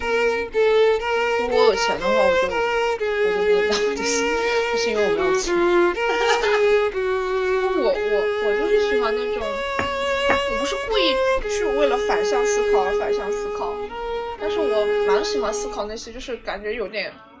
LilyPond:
\new Staff \with { instrumentName = "violin" } { \time 4/4 \tempo 4 = 121 ais'4 a'4 ais'4 a'8 ais'8 | c''4 ais'4 gis'2 | ais'2 gis'8 fis'8 f'4 | ais'4 gis'4 fis'2 |
gis'2. cis''4~ | cis''2 c''4 gis'4~ | gis'1 | ais'4 gis'2. | }